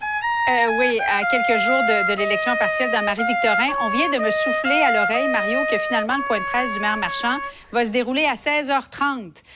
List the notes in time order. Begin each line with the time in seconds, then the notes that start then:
0.00 G#5
0.21 A#5
0.67 G#5
0.97 G5
1.21 F5
2.17 D#5
3.17 F5
3.67 C#5
4.17 D#5
4.64 F5
5.13 D#5
6.08 C#5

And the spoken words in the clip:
Euh, oui, à quelques jours de, de l'élection partielle dans Marie-Victorin, on vient de me souffler à l'oreille, Mario, que finalement le point de presse du maire Marchand va se dérouler à 16h30.